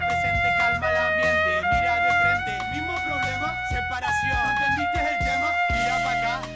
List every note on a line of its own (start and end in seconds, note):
0.00 0.80 F5
0.81 1.61 D#5
1.62 2.38 F5
2.38 3.98 F#5
4.01 4.77 G#5
4.77 6.37 F5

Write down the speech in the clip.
presente, calma el ambiente. Mira de frente, mismo problema, separación. ¿No entendiste el tema? Mira pa' acá,